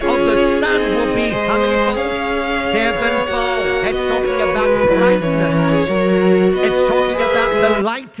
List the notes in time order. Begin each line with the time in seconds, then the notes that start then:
0.00 C#4 F4 G#4 C#5
0.63 C4 D#4 D#5
1.28 G#3 G#4 C5
1.94 C#4 C#5 F5
2.95 B3
3.25 A#3 F#4 F#5
3.90 B3 B4 D#5
4.25 A#3 C#5
4.54 G#3 B4
4.88 F#3 E4
5.04 D#4
5.20 E3 C#4 C#5
5.55 A#4
5.71 G#4
5.87 F#3 F#4 A#4
6.52 B3 B4 D#5
7.13 A#3 G#4 E5
7.52 G#3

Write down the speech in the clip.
of the sun will be how many fold? Sevenfold. That's talking about brightness. It's talking about the light